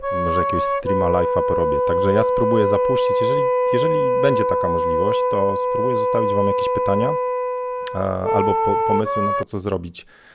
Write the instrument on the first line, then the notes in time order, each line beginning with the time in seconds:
saxophone
0.00 C#5
0.83 B4
8.22 A4
9.02 C#5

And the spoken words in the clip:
Może jakiegoś streama live'a porobię. Także ja spróbuję zapuścić. Jeżeli, jeżeli będzie taka możliwość, to spróbuję zostawić Wam jakieś pytania albo po, pomysły na to, co zrobić.